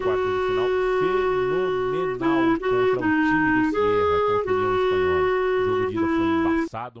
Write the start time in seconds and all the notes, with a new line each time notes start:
0.00 F#4
2.20 E4
2.59 F#4
2.98 D#4
3.72 G#4
4.44 F#4
5.92 E4